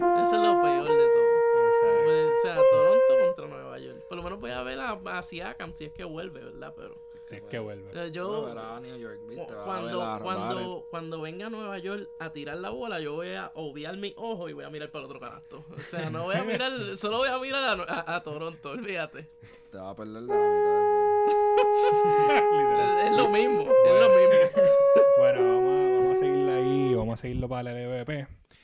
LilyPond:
\new Staff \with { instrumentName = "horn" } { \time 4/4 \tempo 4 = 71 f'4 ais'2 c''4 | ais'1~ | ais'1~ | ais'1~ |
ais'1~ | ais'1 | gis'1 | c''4 cis''4 fis'2 | }